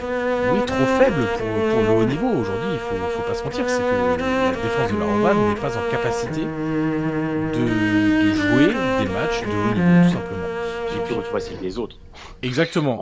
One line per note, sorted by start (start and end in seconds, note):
0.00 0.68 B3
0.68 1.03 C4
1.08 1.38 A#3
1.38 2.08 A3
2.13 3.51 A#3
3.51 4.19 B3
4.19 4.54 C4
4.54 4.89 A#3
4.89 5.57 G#3
5.57 6.26 A#3
6.29 7.67 D#3
7.67 8.36 D#4
8.36 8.71 D4
8.72 9.06 C4
9.06 9.41 A#3
9.44 9.76 G#3
9.76 10.11 F3
10.14 11.53 A#3